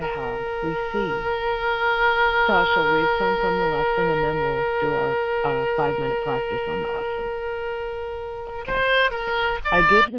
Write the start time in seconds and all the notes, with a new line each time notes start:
0.01 A#4
8.66 C5
9.10 A#4
9.64 D5